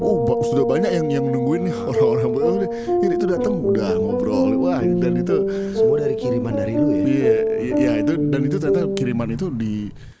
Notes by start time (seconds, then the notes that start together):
0.00 A#3
1.92 A3
2.40 A#3
2.86 F4
3.36 B3
3.62 G3
3.86 A3
4.08 B3
4.31 C4
4.80 F3
5.27 G3
5.74 A3
6.21 B3
6.50 C#4
6.73 D4
7.20 A3
7.71 D4
8.13 D3
8.65 G3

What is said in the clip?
oh sudah banyak yang yang nungguin nih orang-orang. Oh, udah ini itu datang udah ngobrol. Wah dan itu Semua dari kiriman dari lu ya. iya iya iya, itu dan itu ternyata kiriman itu di